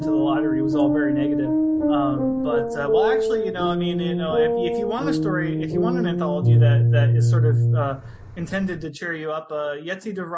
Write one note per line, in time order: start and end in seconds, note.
0.00 0.71 D#4
0.72 1.43 D4
1.43 1.79 D#4
1.80 2.16 D4
2.17 2.49 C4
2.49 2.85 A#3
2.85 3.56 A3
3.57 4.29 F3
4.29 4.98 A#3
4.98 5.69 D#3
5.71 6.41 F3
6.41 7.84 A#2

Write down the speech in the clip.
to the lottery was all very negative. Um, but uh, well, actually, you know, I mean, you know, if if you want a story, if you want an anthology that that is sort of uh, intended to cheer you up, uh, Jetse